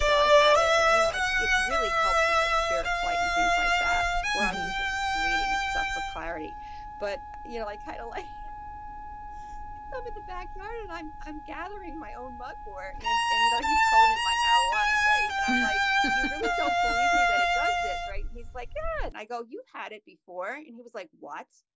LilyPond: \new Staff \with { instrumentName = "violin" } { \time 4/4 \tempo 4 = 106 d''4 e''4 fis''4 e''4~ | e''4 f''2~ f''8 gis''8 | g''2. gis''4~ | gis''1~ |
gis''1~ | gis''2. ais''4 | a''4 ais''4 gis''4 g''4~ | g''4 f''2. | }